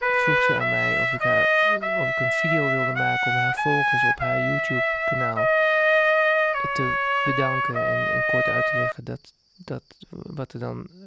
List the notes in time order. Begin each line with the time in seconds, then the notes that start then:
0.01 B4
0.59 E5
1.20 D#5
1.81 E5
2.95 F#5
3.56 G#5
4.19 E5
5.35 D#5
6.53 C#5
7.74 D#5